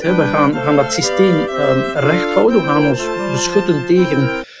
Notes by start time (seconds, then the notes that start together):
0.00 G3 D4 B4 G5
0.51 A3 A4 C5 F5
0.99 B3 G4 D5
1.47 C4 C5 E5
1.95 D4 F4 A4 F5
2.46 C4 E4 C5 G5
2.71 A#3
2.93 A3 F4 A5
3.17 G3
3.43 F3
3.94 C4 E4 G5
4.19 A#4